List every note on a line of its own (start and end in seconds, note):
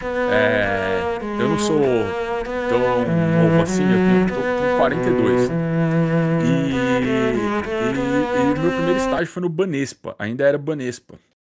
0.01 0.62 B3
0.63 1.21 A#3
1.21 1.82 G#3
1.86 2.45 A#3
2.45 3.06 B3
3.06 3.67 E3
3.67 4.28 F#3
4.29 4.90 B3
4.91 5.48 B2
5.48 6.70 E3
6.71 7.02 B3
7.04 7.33 A3
7.33 7.64 G#3
7.64 7.95 A3
7.95 8.56 B3
8.56 9.17 C4